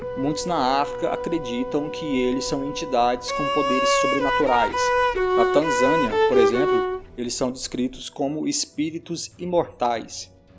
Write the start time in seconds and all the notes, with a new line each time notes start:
0.00 B4
3.27 C#5
4.20 B4
4.46 A#4
4.72 B4
5.15 F#4
5.62 B4
6.10 A4
6.32 G4
6.53 F#4